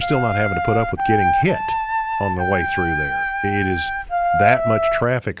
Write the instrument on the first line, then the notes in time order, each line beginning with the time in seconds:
flute
0.00 F5
0.96 G5
1.47 A5
2.37 G5
4.09 F5
4.54 E5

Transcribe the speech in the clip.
still not having to put up with getting hit on the way through there. It is that much traffic